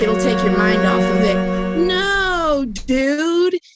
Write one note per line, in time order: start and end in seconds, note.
0.00 2.00 F#3
0.00 2.01 A#3
0.00 2.01 F#4
0.00 2.00 C#5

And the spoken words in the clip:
It'll take your mind off of it. No, dude,